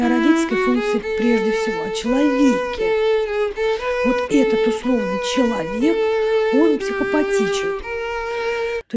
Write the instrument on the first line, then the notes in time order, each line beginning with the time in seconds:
violin
0.01 E4
0.50 F#4
0.74 G#4
1.02 A4
2.04 B4
2.77 A4
3.26 G#4
3.55 A4
3.78 B4
4.29 A4
4.82 B4
5.80 A4
6.79 G4
7.82 A#4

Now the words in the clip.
о родительской функции прежде всего, а о человеке. Вот этот условный человек, он психопатичен. То